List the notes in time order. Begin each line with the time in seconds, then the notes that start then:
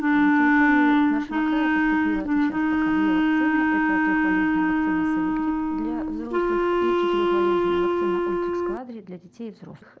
0.00 D4
1.28 D#4
2.23 D4
2.50 D#4
6.30 F4